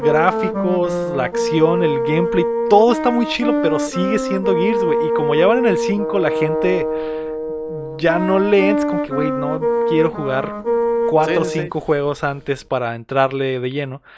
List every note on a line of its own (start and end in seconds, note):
0.00 0.26 A#3
0.27 0.52 A3
0.52 0.78 G3
0.81 1.31 F3
1.31 2.86 A#3
2.86 3.38 D#4
3.39 3.91 D4
3.91 4.42 C4
4.42 5.95 A#3
5.95 8.01 D#3
8.07 8.56 D#4
8.56 9.08 D4
9.08 9.59 C4
9.59 10.11 A#3
10.12 10.63 G#3
10.63 11.13 A#3
11.13 11.65 D#3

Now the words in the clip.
gráficos, la acción, el gameplay, todo está muy chilo, pero sigue siendo Gears, güey. Y como ya van en el 5, la gente ya no lee, es como que, güey, no quiero jugar cuatro o Sí, sí, sí. cinco juegos antes para entrarle de lleno.